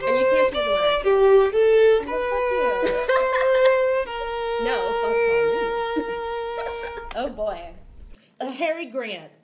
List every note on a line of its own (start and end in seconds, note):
0.00 0.51 C5
0.53 1.03 D5
1.03 1.52 G4
1.52 2.03 A4
2.07 3.07 B4
3.07 4.05 C5
4.05 7.10 A#4